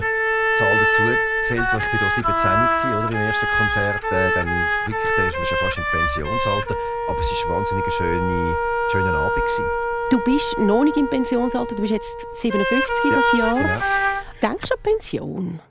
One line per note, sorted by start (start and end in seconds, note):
0.01 1.56 A4
1.56 1.78 F#4
1.78 2.22 G#4
2.22 3.11 E4
3.12 4.01 G#4
4.02 4.45 A4
4.45 4.89 G#4
4.91 5.33 A4
5.33 5.75 C5
5.75 6.19 D5
6.24 6.65 C5
6.65 12.43 A#4
12.49 12.88 C5
12.88 13.54 A#4
13.55 13.77 G#4
13.79 14.23 G4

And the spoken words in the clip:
Teenager-Zahl dazu zählt, wo ich bin da 17 war, oder beim ersten Konzert, äh, dann wirklich, da ist man schon fast im Pensionsalter. Aber es war wahnsinnig ein schöner, schöner Abend. Gewesen. Du bist noch nicht im Pensionsalter, du bist jetzt 57 Ja, das Jahr. Genau. Denkst du an Pension?